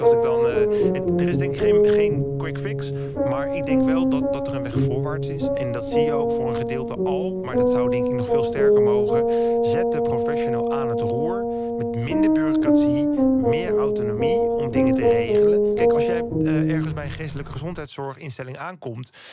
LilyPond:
\new Staff \with { instrumentName = "tuba" } { \time 4/4 \tempo 4 = 114 ais4 gis8 fis8 f8 cis8 gis4 | cis2 cis'4 c'4 | cis'4 cis4~ cis16 cis'4 ais8.~ | ais4~ ais16 fis4 b4. ais16~ |
ais16 gis4 ais2~ ais8.~ | ais2. dis'4 | d'4 c'8 ais8 gis4 ais4 | c'8 ais8 gis4 ais4 dis4 | }